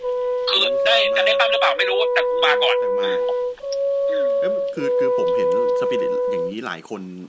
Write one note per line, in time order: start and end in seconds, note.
0.00 0.59 B4
0.59 1.77 C#5
1.77 3.55 B4
3.59 4.76 C#5
4.76 6.54 B4